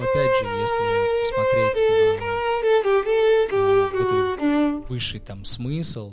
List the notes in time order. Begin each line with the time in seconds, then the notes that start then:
0.00 C5
0.43 A#4
1.31 C5
1.74 A4
2.20 A#4
2.62 A4
2.83 G4
3.05 A4
3.50 G4
3.94 F#4
4.38 D4